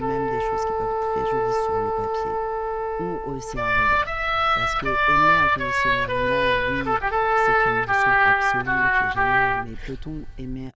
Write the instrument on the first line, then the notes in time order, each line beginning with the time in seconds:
oboe
0.00 A4
3.56 D5
4.05 E5
4.84 D5
5.58 C#5
6.07 B4
6.85 A4
7.01 G4
7.10 A4
7.87 G4
8.65 F#4
9.15 G4